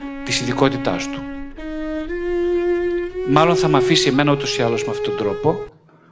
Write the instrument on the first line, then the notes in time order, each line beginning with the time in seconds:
viola
0.00 C#4
1.57 D#4
2.07 F4
3.10 F#4
4.13 G#4